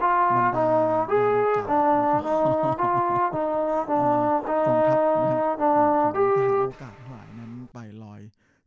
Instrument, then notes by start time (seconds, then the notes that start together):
trombone
0.00 F4
0.54 D#4
1.08 G#4
1.67 D4
2.23 D#4
2.78 F4
3.32 D#4
3.87 D4
4.47 D#4
5.58 D4
6.14 G4